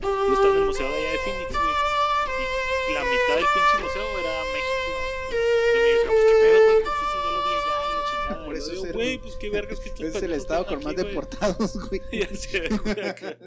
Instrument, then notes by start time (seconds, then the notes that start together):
viola
0.02 G4
0.75 C5
1.53 D5
2.26 C5
3.01 B4
3.40 D5
3.82 C5
5.31 A#4
6.08 A4
6.85 D5
8.35 C5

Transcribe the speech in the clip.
Yo estaba en el museo de allá de Phoenix, güey. La mitad del pinche museo era México, güey. Yo me dije, pues qué pedo, güey, pues eso ya lo vi allá y la chingada. Por Y eso güey, pues qué vergas que estos Es el estado con más güey. deportados, güey. Sé.